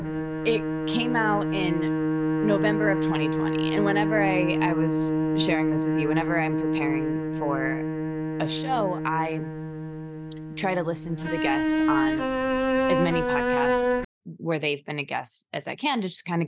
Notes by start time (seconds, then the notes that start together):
0.00 D#3
11.25 D#4
12.18 C4
13.10 B3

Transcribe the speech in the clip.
it came out in November of 2020. And whenever I, I was sharing this with you, whenever I'm preparing for a show, I try to listen to the guest on as many podcasts where they've been a guest as I can to just kind of